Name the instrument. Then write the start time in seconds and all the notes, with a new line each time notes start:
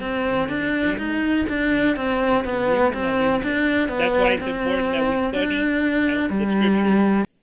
cello
0.00 C4
0.48 D4
0.97 D#4
1.49 D4
1.96 C4
2.44 B3
2.93 C4
3.43 D4
3.88 B3
4.39 C4
5.34 D4
6.29 G3